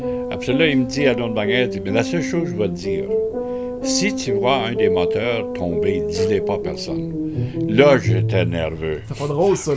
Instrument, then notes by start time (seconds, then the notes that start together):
tuba
0.00 B3
0.49 C4
0.95 B3
1.43 G3
1.88 C4
2.35 F3
2.83 G3
3.07 A3
3.33 B3
3.81 C4
4.26 G3
4.74 A3
5.21 B3
5.70 G#3
6.15 A3
6.37 G#3
6.63 F#3
6.86 E3
7.10 D#3
7.35 B2
7.53 E3
8.04 A2